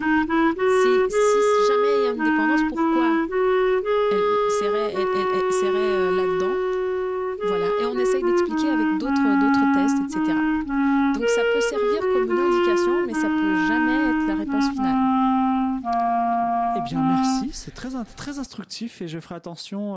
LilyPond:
\new Staff \with { instrumentName = "clarinet" } { \time 4/4 \tempo 4 = 110 dis'8 e'8 fis'4 gis'2 | dis'4 e'4 fis'4 gis'4~ | gis'4 fis'2.~ | fis'4. gis'4 fis'8 f'8 dis'8~ |
dis'8 cis'2 dis'4 cis'8~ | cis'8 ais'4 gis'8 fis'8 f'4. | dis'2~ dis'8 cis'8 c'4~ | c'4 ais2 c'4 | }